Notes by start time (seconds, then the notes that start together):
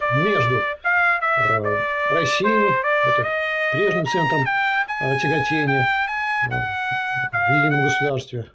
0.00 D5
0.84 F5
1.20 E5
1.64 D5
2.43 C5
2.83 D5
3.23 D#5
4.05 A#5
4.45 G5
4.87 G#5
5.67 G5
6.07 G#5
6.50 F#5
7.32 F5
7.70 F#5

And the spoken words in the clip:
между Россией, это прежним центром тяготения в едином государстве,